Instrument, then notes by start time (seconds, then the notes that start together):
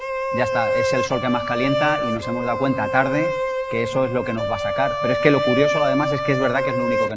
violin
0.00 C5
1.10 D5
2.21 C5
4.37 D5
6.56 C5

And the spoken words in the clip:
ya está. Es el sol que más calienta y nos hemos dado cuenta tarde que eso es lo que nos va a sacar. Pero es que lo curioso, además, es que es verdad que es lo único que